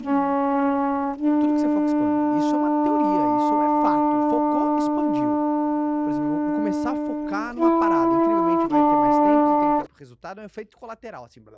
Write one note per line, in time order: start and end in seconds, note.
0.00 1.15 C#4
1.15 7.49 D4
7.54 8.67 E4
8.67 9.83 D4